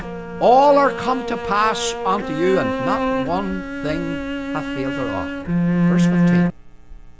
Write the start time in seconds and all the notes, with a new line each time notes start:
0.00 A#3
2.20 C4
3.26 C#4
5.46 F3